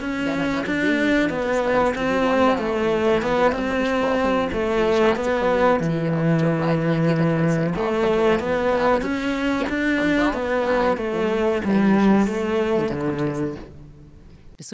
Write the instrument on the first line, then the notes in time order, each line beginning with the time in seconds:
cello
0.00 C#4
0.66 D4
1.29 B3
1.95 C4
2.58 A3
3.22 B3
3.52 C4
4.52 A3
5.16 B3
5.80 E3
7.75 A3
8.39 B3
9.01 C#4
9.69 D4
10.33 B3
10.97 A3
11.64 G3
12.26 A3
12.90 D3